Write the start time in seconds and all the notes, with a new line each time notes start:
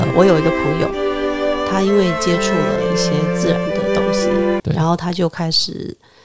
0.00 C4 E4 G4 C5
0.93 B3 D4 D5
1.82 A3 A4 C5 E5
2.32 G3
2.75 F3 D5
3.68 G3 G4 B4
4.20 F4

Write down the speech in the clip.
呃，我有一个朋友，他因为接触了一些自然的东西，然后他就开始